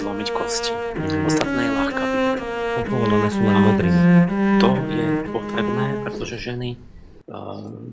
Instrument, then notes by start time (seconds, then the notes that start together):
cello
0.00 A#3
0.97 D#3
1.44 C#4
1.90 C4
2.37 A#3
2.87 G#3
3.32 G3
3.81 F3
4.28 G3
4.77 D#3
5.25 G#3